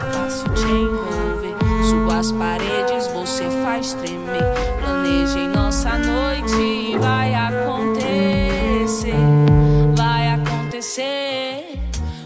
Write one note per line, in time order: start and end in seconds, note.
0.00 0.51 C4
0.54 1.05 A3
1.05 1.58 G#3
1.59 2.66 A3
2.68 3.21 B3
3.21 4.25 C4
4.25 4.79 B3
4.80 5.87 C#4
5.88 6.42 D4
6.42 6.95 A3
6.96 7.48 A2
7.48 7.75 B3
7.77 8.03 A3
8.06 8.59 G3
8.60 9.12 A3
9.12 10.71 D3